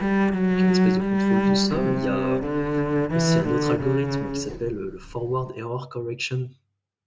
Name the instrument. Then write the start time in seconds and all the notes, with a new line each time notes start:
cello
0.00 G3
0.32 F#3
1.00 G3
1.74 C3
2.42 D3
3.10 E3
3.44 D3
3.79 C#3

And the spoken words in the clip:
Donc il y a une espèce de contrôle de somme. Il y a aussi un autre algorithme qui s'appelle le Forward Error Correction,